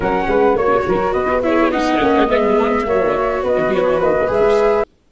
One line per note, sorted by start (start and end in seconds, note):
0.00 0.25 F#3
0.00 0.57 C#4
0.00 0.25 A#4
0.00 0.56 F#5
0.27 0.55 G#3
0.27 0.56 B4
0.55 0.83 A#3
0.55 1.43 F#4
0.55 0.85 C#5
0.55 1.12 C#5
0.87 1.14 F#3
0.87 1.13 A#4
1.12 1.99 B3
1.12 1.41 B4
1.12 1.41 D#5
1.42 1.71 E4
1.42 1.70 C#5
1.42 1.71 E5
1.70 1.99 D#4
1.70 2.85 D#5
1.70 2.28 F#5
1.99 2.28 A#3
1.99 2.26 C#4
2.26 2.85 G#3
2.26 2.84 B3
2.26 3.43 E5
2.85 3.42 A#3
2.85 4.27 F#4
2.85 3.43 C#5
3.43 4.00 B3
3.43 4.84 B4
3.43 3.73 D#5
3.73 4.01 C#5
4.00 4.28 A#3
4.00 4.30 D#5
4.27 4.84 G#3
4.27 4.84 G#4
4.27 4.84 E5